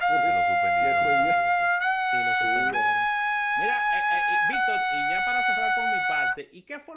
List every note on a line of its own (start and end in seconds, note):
0.00 1.80 F5
1.80 2.71 F#5
2.72 4.52 G#5
4.52 6.34 F#5